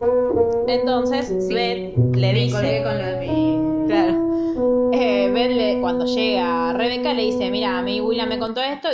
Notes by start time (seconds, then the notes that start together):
0.01 B3
0.35 A#3
0.65 B3
1.27 F#3
1.96 B2
2.61 C#4
3.27 D#4
3.90 E4
4.55 B3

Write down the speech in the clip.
Entonces, Sí. Beth le me dice. colgué con lo de mi... Claro. Eh, Beth le- cuando llega Rebeca le dice, mira, a mí William me contó esto